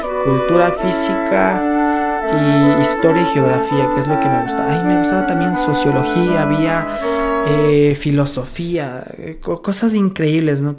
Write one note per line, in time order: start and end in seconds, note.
0.00 0.73 B3
0.00 0.77 F#4
0.00 0.77 B4
0.00 0.75 D5
0.75 1.48 C#4
0.75 1.49 E4
0.75 5.52 A4
0.75 1.49 E5
1.48 2.21 D4
1.48 2.22 D4
1.48 2.21 F#5
2.21 2.59 A3
2.21 2.59 C#4
2.21 2.94 E5
2.60 2.96 B3
2.60 2.94 D4
2.94 3.32 C#4
2.94 3.30 E4
2.94 4.04 A5
3.30 3.68 A3
3.30 3.67 C#4
3.68 4.04 B3
3.68 4.06 D4
4.06 4.43 C#4
4.06 4.42 E4
4.06 4.44 G5
4.42 4.79 A3
4.42 4.79 C#4
4.42 6.26 F#5
4.79 6.97 D4
4.79 5.17 D4
5.17 5.51 C#4
5.51 5.88 B3
5.51 6.99 B4
5.90 6.25 A3
6.25 6.61 G3
6.25 7.73 E5
6.62 6.98 G#3
6.97 7.75 A#3
6.97 7.70 C#4
6.97 7.73 C#5